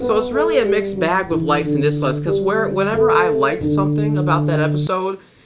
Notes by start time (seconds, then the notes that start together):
0.00 B3
0.32 A3
0.63 G3
0.95 F#3
1.30 E3
1.63 D3
2.26 G3
2.94 A3
3.60 D3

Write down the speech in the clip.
So it's really a mixed bag with likes and dislikes. Because where whenever I liked something about that episode,